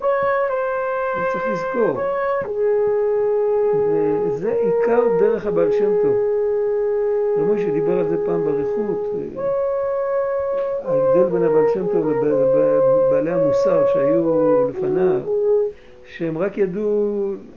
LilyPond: \new Staff \with { instrumentName = "horn" } { \time 4/4 \tempo 4 = 122 cis''4 c''2. | cis''4 gis'2.~ | gis'4 ais'2 gis'4~ | gis'1~ |
gis'2. cis''4~ | cis''2 c''4 ais'4 | gis'8 ais'8 c''2 cis''4~ | cis''4 b'4 fis'4 gis'4 | }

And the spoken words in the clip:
זה צריך לזכור. וזה עיקר דרך הבעל שם טוב. רב מוישה דיבר על זה פעם באריכות. ההבדל בין הבעל שם טוב לבעלי המוסר שהיו לפניו, שהם רק ידעו